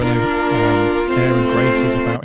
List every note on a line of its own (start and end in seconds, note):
0.00 1.09 A#3
0.00 1.06 D4
0.00 2.16 F4
0.00 1.07 A#4
1.06 2.16 A3
1.06 2.15 C4
1.06 2.16 C5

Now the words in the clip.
are no um, air and graces about